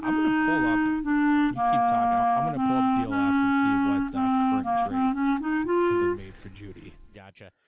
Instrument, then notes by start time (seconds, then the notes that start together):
clarinet
0.00 D#4
1.02 D4
1.53 A#3
2.54 C4
3.07 C#4
4.11 C4
4.62 A#3
4.89 C4
5.13 C#4
5.40 D#4
5.64 F4